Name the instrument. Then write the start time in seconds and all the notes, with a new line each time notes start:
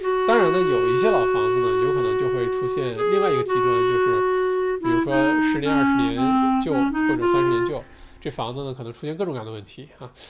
clarinet
0.00 F#4
2.95 G#4
3.45 F#4
4.80 E4
5.06 D#4
5.60 C#4
6.13 C4
6.66 C#4
6.91 D#4
7.18 F4